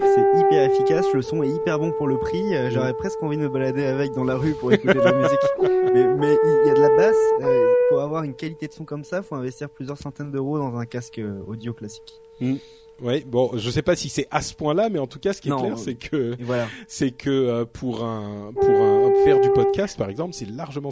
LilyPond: \new Staff \with { instrumentName = "horn" } { \time 4/4 \tempo 4 = 97 g'2 a'2~ | a'1 | cis''4 fis'4 a'2 | b'4 a'2.~ |
a'1~ | a'1~ | a'1~ | a'2 g'2 | }